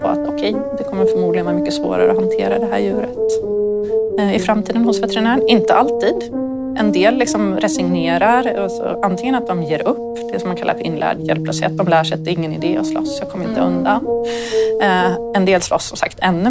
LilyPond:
\new Staff \with { instrumentName = "tuba" } { \time 4/4 \tempo 4 = 124 d'4 cis'4 a4 d'4 | a4 ais4 b8 a8 gis4 | a8 g8 fis4 g4 a4 | ais4 c'4 d'4 dis'4 |
c'4 ais2.~ | ais2. dis4~ | dis2 dis'4 cis'4 | c'4 ais4 a4 ais4 | }